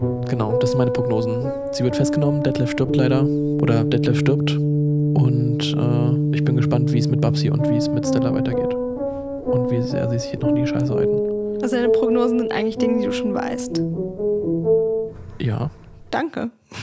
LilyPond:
\new Staff \with { instrumentName = "tuba" } { \time 4/4 \tempo 4 = 127 b,4 b2 cis'4 | d'2 d2~ | d1~ | d1 |
d'4 c'4 b4 cis'4 | b4 cis'4 d'4 gis4~ | gis4 a2 b4~ | b4 e8 fis8 gis8 e8 a4 | }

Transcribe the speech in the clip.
genau, das sind meine Prognosen. Sie wird festgenommen, Detlef stirbt leider. Oder Detlef stirbt. Und äh, ich bin gespannt, wie es mit Babsi und wie es mit Stella weitergeht. Und wie sehr sie sich hier noch in die Scheiße reiten. Also deine Prognosen sind eigentlich Dinge, die du schon weißt. Ja, Danke.